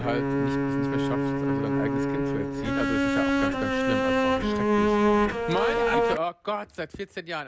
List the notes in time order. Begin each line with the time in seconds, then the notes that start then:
0.00 C#3
2.65 C#4
3.52 C4
4.41 G#3
5.30 A#3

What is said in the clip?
halt nicht, es nicht mehr schaffst, also dein eigenes Kind zu erziehen. Also es ist ja auch ganz, ganz schlimm. Also boah, wie schrecklich. Meine ja. Güte, oh Gott, seit 14 Jahren.